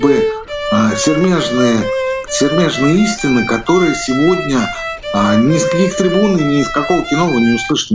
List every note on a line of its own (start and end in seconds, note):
0.00 0.44 A4
0.48 0.88 D5
0.88 1.33 C#5
1.36 1.79 D5
1.79 2.25 C5
2.27 2.73 D5
2.73 2.95 E5
2.96 3.17 F5
3.17 3.62 G5
3.66 4.07 F5
4.07 4.52 E5
4.59 4.75 F5
4.75 4.98 E5
5.02 5.48 D5
5.48 5.90 C5
5.90 6.36 D5
6.37 7.04 E5
7.04 7.26 F5
7.26 7.72 G5